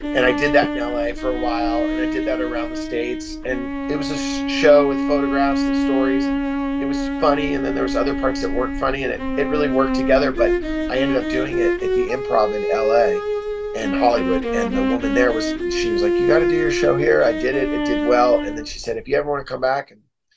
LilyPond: \new Staff \with { instrumentName = "viola" } { \time 4/4 \tempo 4 = 103 d'2 dis'2~ | dis'2 cis'2~ | cis'1~ | cis'2.~ cis'8. c'16~ |
c'4.~ c'16 f'8 dis'8 cis'8 dis'8 f'16~ | f'16 fis'8 gis'2. cis'16~ | cis'16 c'8 ais8 c'8 cis'8 dis'8 f'4~ f'16~ | f'4. dis'8 d'2 | }